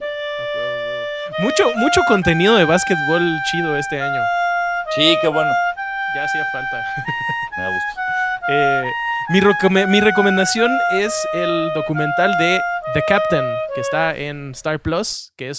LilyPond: \new Staff \with { instrumentName = "clarinet" } { \time 4/4 \tempo 4 = 136 d''2. dis''4 | f''4 g''2.~ | g''4 f''2 dis''4 | f''4 g''2. |
ais''4 gis''4 fis''4 f''4 | ais''4 gis''4 fis''2 | f''4 dis''2 f''4~ | f''4 dis''2 cis''4 | }